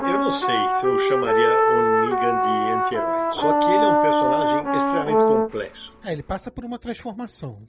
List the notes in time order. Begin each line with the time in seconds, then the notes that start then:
0.00 C#4
0.41 F#4
0.83 G4
1.26 A4
2.10 F#4
2.93 E4
3.40 D4
4.63 C#4
5.07 A3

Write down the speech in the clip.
Eu não sei se eu chamaria o Negan de anti-herói. Só que ele é um personagem extremamente complexo. É, ele passa por uma transformação.